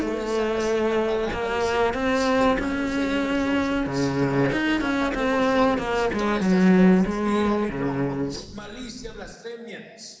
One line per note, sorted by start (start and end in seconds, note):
0.00 1.28 A3
1.32 1.93 A#3
1.93 2.57 C4
2.59 3.86 C#4
3.86 4.50 C#3
4.51 4.81 D#4
4.81 5.13 C#4
5.14 5.78 C4
5.78 6.10 A#3
6.13 6.40 G#3
6.40 7.04 F#3
7.06 7.69 G#3
7.69 8.33 C#3